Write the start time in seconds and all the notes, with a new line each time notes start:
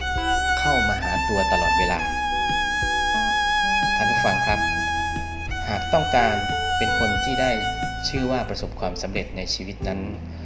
0.00 F#5
1.01 A5
1.98 G#5
5.50 F#5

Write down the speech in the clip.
ๆ เข้ามาหาตัวตลอดเวลาท่านผู้ฟังครับหากต้องการเป็นคนที่ได้ชื่อว่าประสบความสำเร็จในชีวิตนั้น